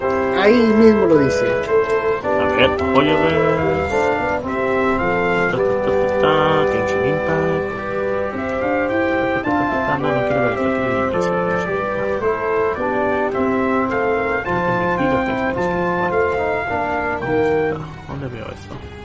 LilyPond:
<<
  \new Staff \with { instrumentName = "trumpet" } { \time 4/4 \tempo 4 = 108 c''2 b'4 c''4 | d''4 e''4. f''4. | e''4 f''4 d''2~ | d''2. e''8 f''8 |
g''4 a''4 g''8 f''8 e''4 | d''2 c''4 d''4 | e''4 f''4 a''4 g''4 | a''4 f''2 g''4 | }
  \new Staff \with { instrumentName = "horn" } { \time 4/4 g'4 a'4 b'4 a'4 | g'2 c''8 b'8 c''8 d''8 | g'4 a'4 g'2~ | g'2 b'4 c''4~ |
c''4 f''8 e''8 d''4 c''4~ | c''4 b'4 a'4 g'4~ | g'4 a'8 ais'8 c''2~ | c''2 ais'2 | }
  \new Staff \with { instrumentName = "trombone" } { \time 4/4 e'1 | d'4 c'8 d'8 e'4 d'4 | c'2 b2~ | b2 g'2~ |
g'4 f'4 g'2 | a'4 g'4 e'4 d'4 | c'2 f'4. e'8 | f'4. dis'8 d'4 ais4 | }
  \new Staff \with { instrumentName = "tuba" } { \time 4/4 c'4 a4 gis4 a4 | b4 c'8 b8 a8 g8 a8 b8 | c'4 f4 g2~ | g2. c'8 d'8 |
e'4 d'8 c'8 b4 c'4 | f4 g4 a4 b4 | c'4 a4 f4 c'4 | f4 a4 ais4 dis4 | }
>>